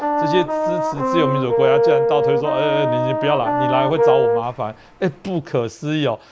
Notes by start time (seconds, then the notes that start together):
0.00 D4
0.46 D#4
0.98 C4
1.46 A#3
2.43 D#4
3.44 D4
3.94 A#3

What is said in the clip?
这些支持自由民主的国家竟然倒推说，呃，你你不要来，你来会找我麻烦。哎，不可思议哦！